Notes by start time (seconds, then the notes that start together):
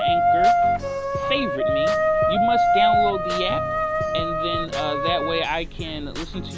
0.00 F5
0.80 C#5
1.57 D#5
2.33 F5
3.11 D#5
4.70 C#5